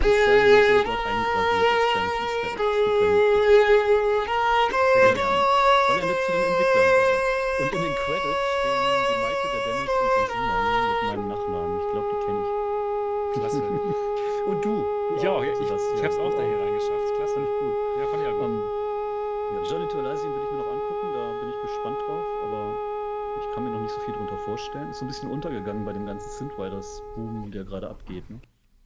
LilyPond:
\new Staff \with { instrumentName = "violin" } { \time 4/4 \tempo 4 = 70 gis'4 ais'2 gis'4~ | gis'4 ais'8 c''8 cis''4 c''4~ | c''4 cis''2~ cis''8 c''8 | ais'4 gis'2.~ |
gis'1~ | gis'1~ | gis'1~ | gis'1 | }